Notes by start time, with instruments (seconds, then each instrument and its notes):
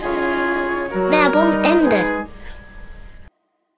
0.00 bassoon C#3, clarinet F4, oboe G#4, flute C#5
0.89 bassoon F#3, clarinet F#4, oboe A#4
1.33 bassoon G3, clarinet D#4, flute D#5
1.79 bassoon G#3, oboe G#4, flute B4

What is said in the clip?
Werbung Ende.